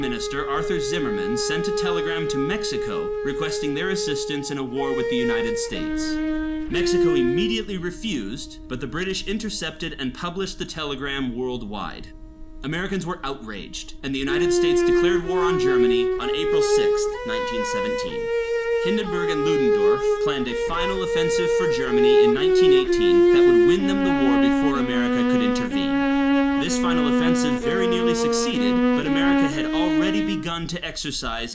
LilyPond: \new Staff \with { instrumentName = "viola" } { \time 4/4 \tempo 4 = 63 gis'1~ | gis'4 ais'4 dis'4 f'4 | dis'1~ | dis'2. f'4 |
fis'4 gis'4 b'4 ais'4 | gis'4. ais'16 b'16 ais'4 gis'8 fis'8 | f'4 cis'4 b4 cis'4 | b4 ais4 b8 cis'8 dis'4 | }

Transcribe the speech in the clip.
Minister Arthur Zimmermann sent a telegram to Mexico requesting their assistance in a war with the United States. Mexico immediately refused, but the British intercepted and published the telegram worldwide. Americans were outraged, and the United States declared war on Germany on April 6, 1917. Hindenburg and Ludendorff planned a final offensive for Germany in 1918 that would win them the war before America could intervene. This final offensive very nearly succeeded, but America had already begun to exercise